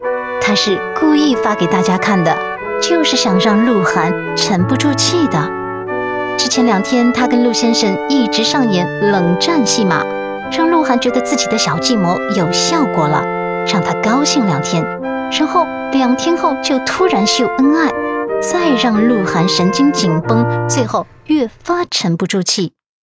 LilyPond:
<<
  \new Staff \with { instrumentName = "trumpet" } { \time 4/4 \tempo 4 = 92 d''2 cis''4 d''4 | b'4 cis''4 b'4 a'4~ | a'4 d''4 e''4 fis''4~ | fis''4 a''4 g''2~ |
g''4 f''4 e''4 f''4~ | f''2. g''4~ | g''2 f''4 d''4 | dis''4 d''8 c''4. ais'4 | }
  \new Staff \with { instrumentName = "horn" } { \time 4/4 b'4 a'2. | b'4. a'4 gis'8 e'4 | fis'2 a'2~ | a'2 b'2 |
c''4 d''4 c''2~ | c''1~ | c''2. ais'4~ | ais'8 a'8 ais'4. a'8 f'4 | }
  \new Staff \with { instrumentName = "trombone" } { \time 4/4 fis'2 e'4 fis'4 | e'2~ e'8 d'8 cis'4~ | cis'4 d'4 cis'4 d'4~ | d'1 |
e'4 g'2 a'4~ | a'2. e'4~ | e'2 f'2 | dis'8 f'8 g'4 f'8. dis'16 d'4 | }
  \new Staff \with { instrumentName = "tuba" } { \time 4/4 b4 fis8 g8 a4 fis4 | gis4 a4 e4 a,4 | fis4 b4 a4 d'4~ | d'4 d4 g2 |
c'4 b4 c'4 f4~ | f2. c'4~ | c'2 a4 ais8 d'8 | g8 f8 dis4 f4 ais,4 | }
>>